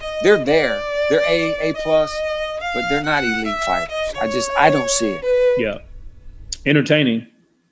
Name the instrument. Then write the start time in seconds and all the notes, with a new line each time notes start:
violin
0.00 D#5
0.46 D5
1.74 D#5
2.60 F5
3.03 F#5
3.44 E5
3.89 D#5
4.14 C#5
5.22 B4